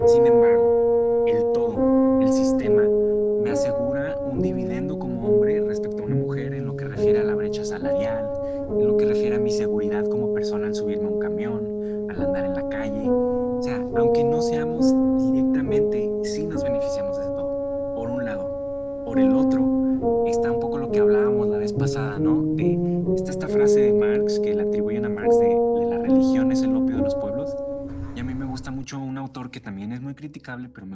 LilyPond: \new Staff \with { instrumentName = "tuba" } { \time 4/4 \tempo 4 = 69 ais2 c'4 gis4 | cis'4 fis4 gis4 cis4 | gis4 cis'4 gis2~ | gis2 cis'4 b4 |
ais4 c'4 gis4 cis'4~ | cis'2 c'4 ais4 | gis4 cis8 dis8 f8 fis8 gis4~ | gis4 ais4 c'4 cis'4 | }